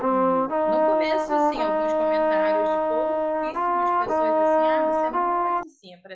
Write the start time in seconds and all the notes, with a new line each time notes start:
0.00 C4
0.49 D#4
1.28 D4
1.57 D#4
3.54 F4
4.08 D#4
5.12 F4